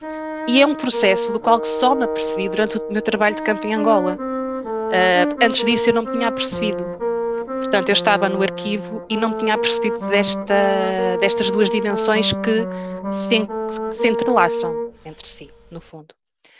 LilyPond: \new Staff \with { instrumentName = "bassoon" } { \time 4/4 \tempo 4 = 129 dis'2 ais4 dis4~ | dis2. dis'4 | d'4 c'4 a4 d'8 c'8 | ais4 c'4 f4 ais4 |
c'4 f2~ f8 a8~ | a8 ais4 g4 a4 ais8~ | ais4. a8 g4 fis4 | g4 a4 ais2 | }